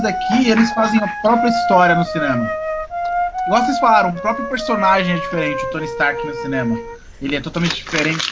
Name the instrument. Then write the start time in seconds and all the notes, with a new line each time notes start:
flute
0.00 F#5
0.42 G#5
1.25 F5
2.04 D#5
2.89 F5
3.31 F#5
3.71 F5
4.13 C#5
4.56 D#5
4.95 C#5
5.35 C5
5.77 A#4